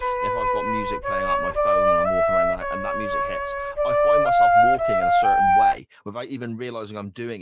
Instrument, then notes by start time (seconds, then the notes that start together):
flute
0.00 B4
1.02 C#5
1.54 D5
2.04 E5
2.60 C#5
3.76 D5
4.25 F5
4.77 E5
5.00 F5
5.22 G5